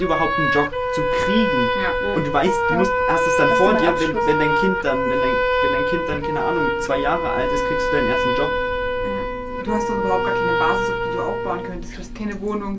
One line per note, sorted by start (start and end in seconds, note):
0.00 0.69 C#5
0.71 2.44 B4
2.44 2.77 A#4
2.77 4.14 B4
4.14 4.83 A#4
4.85 6.21 B4
6.21 6.89 A#4
6.89 9.65 B4
9.66 11.73 A#4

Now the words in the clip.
überhaupt einen Job zu kriegen. Ja. Und du weißt, du musst, hast es dann Das vor dir, wenn, wenn dein Kind dann, wenn dein, wenn dein Kind dann, keine Ahnung, zwei Jahre alt ist, kriegst du deinen ersten Job. Du hast doch überhaupt gar keine Basis, auf die du aufbauen könntest. Du hast keine Wohnung,